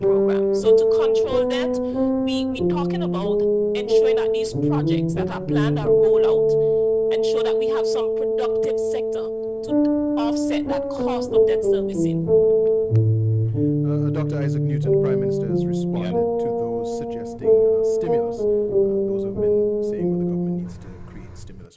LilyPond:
\new Staff \with { instrumentName = "tuba" } { \time 4/4 \tempo 4 = 93 g4 a4 b4 c'4 | f4 gis4 a4 d8 e8 | fis8 d8 a2.~ | a2. d'4~ |
d'8 cis'8 b8 a8 g8 e8 a4 | a,4 d2 g4 | f4 ais2 a4 | ais8 gis8 g4 gis4 f4 | }